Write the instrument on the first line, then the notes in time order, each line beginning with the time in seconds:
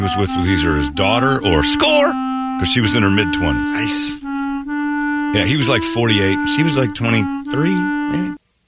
clarinet
0.00 B3
0.25 C4
0.44 D4
0.93 C4
1.39 D4
1.84 C4
2.79 D4
4.19 C#4
4.64 D4
5.56 E4
6.03 D4
6.97 C#4
7.43 D4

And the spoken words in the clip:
was with was either his daughter or score because she was in her mid twenties. Nice. Yeah, he was like forty eight, she was like twenty three, maybe.